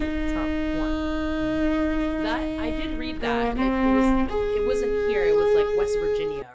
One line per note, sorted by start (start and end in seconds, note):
0.00 3.19 D#4
3.21 3.56 A#3
3.56 4.27 C4
4.29 6.42 G#4